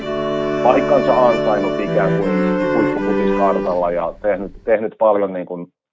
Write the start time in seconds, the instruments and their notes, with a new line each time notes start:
0.00 cello D3, clarinet A3 F#4, violin D5
1.85 cello E3, clarinet G4
2.20 cello F#3, clarinet D4 A4, violin C5
2.59 cello D3, clarinet F#4
2.96 cello G3, clarinet G4, violin B4